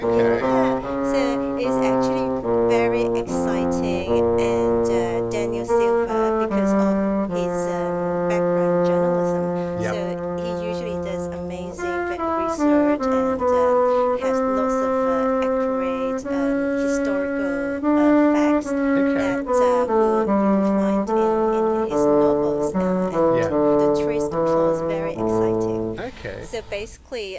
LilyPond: \new Staff \with { instrumentName = "bassoon" } { \time 4/4 \tempo 4 = 74 ais,8 c8 cis4 c4 ais,4 | f,4 ais,2 ais8 a8 | g4 f2.~ | f2~ f8 f'8 e'8 d'8 |
c'8 b4 c'2~ c'8 | cis'2 d'4 cis'4 | b8 a8 g4 a4 d4 | fis8 e8 d4 e4 a,4 | }